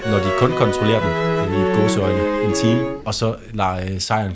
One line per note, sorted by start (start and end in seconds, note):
0.00 0.47 A#3
0.00 1.00 F#4
0.00 0.49 C#5
0.00 0.23 F#5
0.23 0.48 E5
0.47 0.97 B3
0.47 1.45 B4
0.47 0.99 D#5
0.99 1.49 E3
0.99 1.50 G#4
0.99 1.49 E5
1.45 1.99 F#3
1.45 1.73 F#4
1.45 1.95 A4
1.45 2.01 C#5
1.73 1.98 E4
1.99 2.50 G#3
1.99 2.47 D#4
1.99 3.01 G#4
1.99 2.49 C5
2.47 3.00 C#3
2.47 2.97 E4
2.47 2.99 C#5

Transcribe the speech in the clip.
når de kun kontrollerer den øh, i gåseøjne en time, og så lader øh, sejren